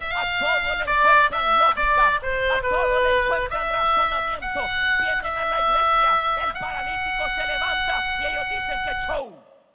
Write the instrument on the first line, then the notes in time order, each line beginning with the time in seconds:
oboe
0.00 F5
0.86 D5
1.31 E5
1.76 D5
2.22 C5
2.62 B4
3.50 E5
4.41 F#5
5.23 E5
6.54 F#5